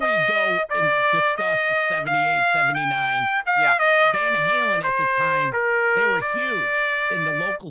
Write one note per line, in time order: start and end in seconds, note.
0.00 0.68 D#5
0.69 1.36 D5
1.36 2.05 D#5
2.06 2.74 F5
2.74 3.43 G5
3.46 3.79 F5
3.79 4.13 D#5
4.13 4.82 D5
4.83 5.52 C5
5.52 6.21 A#4
6.21 7.59 D5